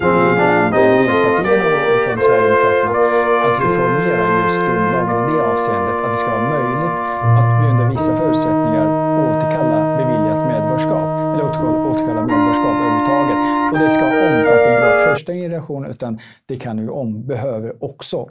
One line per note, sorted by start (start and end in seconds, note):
0.00 0.71 F3
0.00 0.36 C4
0.00 0.72 G#4
0.00 0.72 F5
0.36 0.71 D4
0.71 1.43 C4
0.71 1.07 D#4
0.71 1.09 G4
0.71 1.43 D#5
1.07 1.44 F4
1.07 1.46 A4
1.43 2.16 A#3
1.43 2.17 G4
1.43 2.17 A#4
1.43 2.16 D5
2.16 2.86 A3
2.16 7.94 F4
2.16 2.88 C5
2.16 2.89 C5
2.86 3.58 A#3
2.86 3.61 A#4
2.93 3.59 D5
3.59 5.06 F3
3.59 5.05 A4
3.59 5.04 C5
5.05 7.22 A#3
5.05 14.08 A#4
5.05 7.94 D5
7.22 7.94 A#2
7.94 11.57 D#3
7.94 12.28 D#4
7.94 12.27 G5
11.58 12.28 D#4
12.27 13.71 D4
12.27 13.74 F4
12.27 13.72 A#5
13.71 14.44 D#4
13.71 14.10 D#4
13.71 14.44 G5
14.10 14.81 A#4
14.10 14.46 D#5
14.44 15.17 A#3
14.44 15.18 D5
14.44 15.16 F5
14.81 15.17 G#4